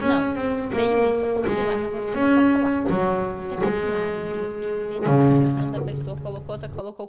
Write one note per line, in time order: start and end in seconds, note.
0.00 0.35 C#4
0.35 0.71 C4
0.72 1.45 A#3
1.47 2.14 G#3
2.14 2.86 C#4
2.89 3.61 F#3
3.63 5.06 G#3
5.06 5.78 C#3